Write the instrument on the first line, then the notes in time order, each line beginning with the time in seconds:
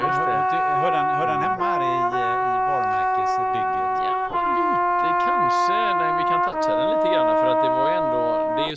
trombone
0.00 F#4
1.58 F4
2.12 F#4
4.32 F4
6.51 D#4